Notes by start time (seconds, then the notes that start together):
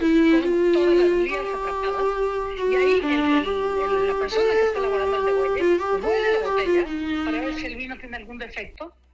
0.00 E4
0.42 F4
1.29 G4
2.57 F#4
3.02 D4
3.44 G4
4.31 A4
4.74 G4
5.59 F4
5.79 G4
6.02 A4
6.44 G4
6.65 F4
6.85 D#4